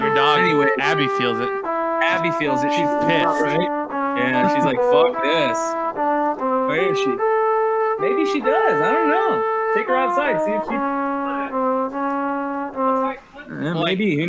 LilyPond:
\new Staff \with { instrumentName = "trombone" } { \time 4/4 \tempo 4 = 146 a'2 g'2 | e'2 d'2~ | d'4. cis'4 d'4 b8~ | b8 e'2 d'4 c'8~ |
c'8 g'4 a'2 g'8~ | g'8 a'2.~ a'8 | f'4 dis'4 cis'2 | c'4 cis'2 c'4 | }